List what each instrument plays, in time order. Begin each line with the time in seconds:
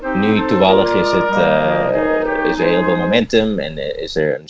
0.00 bassoon C4, clarinet D#4, oboe G4, flute C5
0.35 oboe A4
0.64 bassoon A#3, clarinet F4, oboe A#4, flute D5
0.98 bassoon G#3
1.28 bassoon G3, clarinet A#3, flute D#5
1.62 bassoon F3
1.91 bassoon D#3, clarinet D#4, oboe G#4
2.25 oboe G4, flute C#5
2.56 bassoon G#3, oboe G#4, flute C5